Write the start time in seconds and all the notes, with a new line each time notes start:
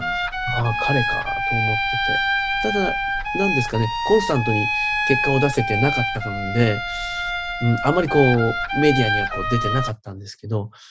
0.00 F5
0.31 F#5
0.64 G#5
1.25 G5
3.24 G#5
3.73 A#5
4.34 G#5
5.57 G5
6.19 F5
8.07 G5
8.37 F5
8.68 G5
9.30 D#5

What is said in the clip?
うんああ、彼かと思ってて。ただ、なんですかね、コンスタントに結果を出せてなかったんで、うん、あまりこう、メディアにはこう出てなかったんですけど、